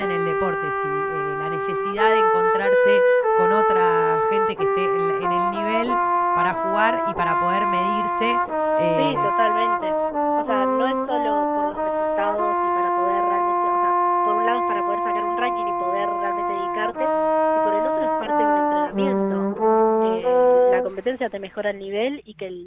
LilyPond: \new Staff \with { instrumentName = "trombone" } { \time 4/4 \tempo 4 = 92 g'2. a'4 | b'4 a'2 g'4 | f'8 e'8 f'4 e'4 f'4~ | f'4 dis'4 f'4 dis'8 d'8 |
c'4 d'4 dis'4 f'4~ | f'1~ | f'2 dis'2 | d'4 g4 a4 b4 | }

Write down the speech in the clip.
en el deporte, si eh, la necesidad de encontrarse con otra gente que esté en, en el nivel para jugar y para poder medirse. sí, totalmente o sea, no es solo por los resultados y para poder realmente, o sea, por un lado es para poder sacar un ranking y poder realmente dedicarte, y por el otro es parte de un entrenamiento. Eh, la competencia te mejora el nivel y que